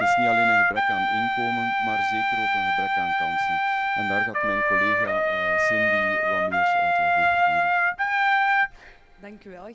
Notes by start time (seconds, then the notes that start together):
0.00 F5
0.75 G5
4.33 D5
5.06 D#5
6.51 F5
7.98 G5